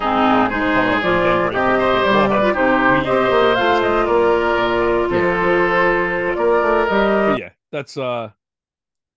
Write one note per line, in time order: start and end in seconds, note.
0.00 0.50 G#2
0.00 0.49 C4
0.00 0.49 D#4
0.00 0.50 G#4
0.49 1.02 G#3
0.49 1.00 D#4
0.49 1.50 G#4
0.49 1.01 C5
1.01 1.52 F3
1.01 1.51 F4
1.01 1.52 D5
1.51 2.03 C3
1.51 2.40 G4
1.51 1.78 G4
1.51 2.03 D#5
1.78 2.29 C5
2.03 2.55 G3
2.03 2.54 D5
2.30 2.53 B4
2.41 2.54 F4
2.53 3.07 C3
2.53 3.05 D#4
2.53 3.03 G4
2.53 3.04 C5
3.04 3.30 C4
3.04 3.56 G4
3.04 4.06 C5
3.04 3.54 D#5
3.30 3.56 A#3
3.54 4.07 A3
3.54 6.87 F4
3.54 3.80 F5
3.81 4.06 D#5
4.06 4.55 A#3
4.06 5.07 A#4
4.06 5.07 D5
4.55 5.06 A#2
5.09 6.36 F3
5.09 6.36 A4
5.09 6.35 C5
6.35 6.61 A#3
6.35 7.37 A#4
6.35 6.85 D5
6.61 6.87 A3
6.87 7.37 G3
6.87 7.37 G4
6.87 7.37 D#5